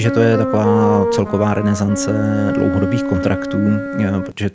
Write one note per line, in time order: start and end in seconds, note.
0.00 0.29 C#4
0.29 0.60 C4
0.62 1.23 A#3
1.23 1.84 G#3
1.85 4.30 C#4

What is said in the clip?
že to je taková celková renesance dlouhodobých kontraktů, protože